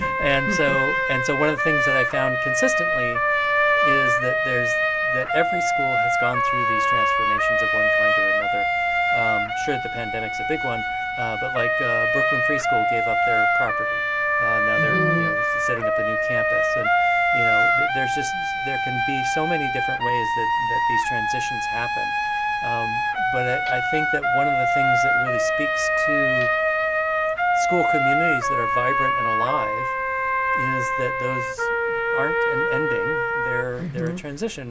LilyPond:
\new Staff \with { instrumentName = "trumpet" } { \time 4/4 \tempo 4 = 57 c''4. d''8 dis''4 d''4 | dis''4 f''4 cis''4 dis''4 | f''4 fis''2 dis''4 | f''4 d''2 dis''4 |
f''4 g''2 ais''4 | gis''2 fis''4 f''4 | dis''2 f''4 cis''4 | c''2 ais'2 | }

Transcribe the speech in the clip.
and so and so one of the things that I found consistently is that there's that every school has gone through these transformations of one kind or another. Um, sure, the pandemic's a big one, uh, but like uh, Brooklyn Free School gave up their property. Uh, now they're mm-hmm. you know setting up a new campus, and you know th- there's just there can be so many different ways that that these transitions happen. Um, but I, I think that one of the things that really speaks to school communities that are vibrant and alive is that those aren't an ending; they're mm-hmm. they're a mm-hmm. transition,